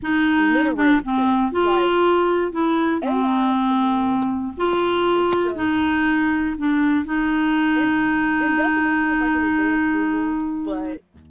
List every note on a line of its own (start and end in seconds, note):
0.02 0.75 D#4
0.75 1.00 D4
1.04 1.51 C4
1.51 2.52 F4
2.52 3.01 E4
3.01 4.53 C4
4.57 5.55 F4
5.55 6.55 D#4
6.57 7.05 D4
7.05 10.96 D#4